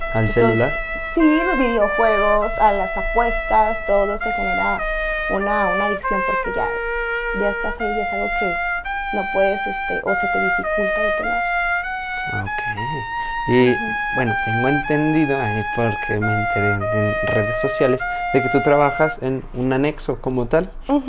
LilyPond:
\new Staff \with { instrumentName = "trumpet" } { \time 4/4 \tempo 4 = 100 e''2 c''4 d''4 | e''2. f''4 | dis''4 d''4 c''8. ais'4~ ais'16~ | ais'4 f''4.~ f''16 g''4~ g''16~ |
g''8. f''4 dis''4 f''4 fis''16~ | fis''8. gis''8 ais''4. gis''4 g''16~ | g''8. gis''2~ gis''16 f''4 | dis''2 f''2 | }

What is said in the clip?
¿Al celular? sí, los videojuegos, a las apuestas, todo se genera una, una adicción porque ya, ya estás ahí y es algo que no puedes, este, o se te dificulta detener. Ok. Y bueno, tengo entendido, porque me enteré en, redes sociales, de que tú trabajas en un anexo como tal.